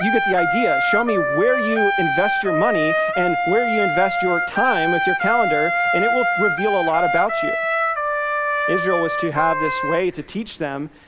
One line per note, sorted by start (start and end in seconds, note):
0.00 0.34 G5
0.36 1.05 F5
1.06 1.75 D5
1.75 2.44 G5
2.45 3.13 D#5
3.13 4.51 F5
4.55 5.19 G5
5.19 6.57 F5
6.57 6.92 G5
6.93 7.27 F5
7.28 7.95 E5
7.95 9.33 D5
9.35 10.04 C5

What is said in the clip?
you get the idea. Show me where you invest your money and where you invest your time with your calendar, and it will reveal a lot about you. Israel was to have this way to teach them